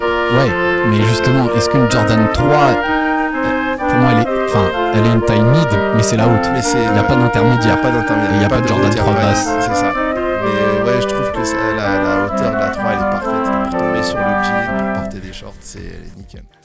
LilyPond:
<<
  \new Staff \with { instrumentName = "flute" } { \time 4/4 \tempo 4 = 127 d''4 c''2 d''4 | dis''4 f''4 g''4 gis''4 | g''8 f''8 dis''4 f''8 dis''8 d''4 | dis''4 f''2. |
g''2 gis''4 g''4 | f''4 dis''4 d''2 | c''4 d''4 e''4 d''4 | c''4 d''2 e''4 | }
  \new Staff \with { instrumentName = "oboe" } { \time 4/4 ais'4 a'4 c''4 ais'16 c''16 ais'8~ | ais'8 a'8 ais'2 c''4 | d''4 c''2 ais'4~ | ais'4 a'4 ais'2~ |
ais'2 c''4 ais'8 dis''8 | c''8 d''4 c''4. b'4 | a'4 g'8 f'8 e'8 fis'8 g'8 f'8 | e'4 a'4 g'2 | }
  \new Staff \with { instrumentName = "clarinet" } { \time 4/4 f'1 | dis'4 f'4 dis'2 | d'4 g'4 f'2 | g'4 c'4 d'8 dis'8 f'8 d'8 |
dis'2~ dis'8 f'8 g'8 dis'8~ | dis'8 d'8 dis'8 f'8 g'2 | e'4 d'4 g8 a8 b4 | c'2 b4 g4 | }
  \new Staff \with { instrumentName = "bassoon" } { \time 4/4 ais4 f4 a4 ais4 | c'4 d'4 dis'4 c'4 | b4 c'8 ais8 a4 ais8 gis8 | g4 f4 ais8 c'8 d'8 ais8 |
dis'4 d'4 c'8 d'8 dis'8 c'8 | a8 b8 c'4 g2 | a4 b4 c'4 g4 | a8 g8 f4 g4 c4 | }
>>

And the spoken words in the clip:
ouais, mais justement, est-ce qu'une Jordan 3, euh, pour moi, elle est, enfin, elle est une taille mid, mais c'est la haute. Mais c'est. Il n'y a ouais. pas d'intermédiaire. Y a pas d'intermédiaire. Il n'y a, pas de Jordan haute, y a 3 pas de- basse. C'est ça. Mais euh, ouais, je trouve que ça- la, la hauteur de la 3, elle est parfaite. Pour tomber sur le jean, pour porter des shorts, c'est elle est nickel.